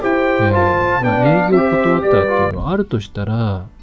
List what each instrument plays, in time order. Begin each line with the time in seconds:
0.00 tuba E4, trombone G4, horn C5, trumpet G5
0.52 trombone F4, tuba F4, trumpet A5
1.00 tuba B3, trombone D4, horn D5, trumpet G5
1.24 trumpet F5
1.50 tuba C4, trombone G4, horn C5, trumpet E5
2.01 tuba G3, horn B4, trumpet D5
2.28 trombone F4